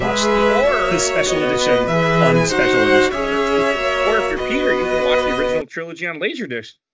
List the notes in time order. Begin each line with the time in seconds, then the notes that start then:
0.00 G#3 G#4 B4 E5
0.63 A#3 F#4 C#5
1.26 B3 D#5
1.58 B4
1.87 E3 G#4 E5
2.35 G#5
2.48 D#4 F#4 C5 F#5
3.10 C#4 G#4 C#5 E5
3.73 A#3 F#4
4.36 B3 B4 D#5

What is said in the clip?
watch the Or the special edition, on special edition of it. or if you're Peter, you can watch the original trilogy on Laserdisc.